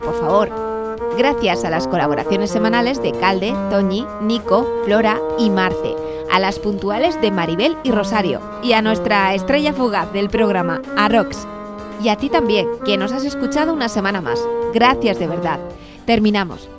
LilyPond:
\new Staff \with { instrumentName = "bassoon" } { \time 4/4 \tempo 4 = 122 ais4 a4 ais4 ais,8 c8 | d8 dis8 f4 ais,4 g4 | gis4 ais4 dis2~ | dis2 dis'2 |
g4 gis4 f4 fis4 | gis4 ais8 c'8 cis'4 gis4~ | gis4 ais4 c'4 cis'4 | gis4 ais4 ais,4 f4 | }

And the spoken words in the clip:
por favor. Gracias a las colaboraciones semanales de Calde, Toñi, Nico, Flora y Marce, a las puntuales de Maribel y Rosario y a nuestra estrella fugaz del programa, a Rox. Y a ti también, que nos has escuchado una semana más. Gracias de verdad. Terminamos.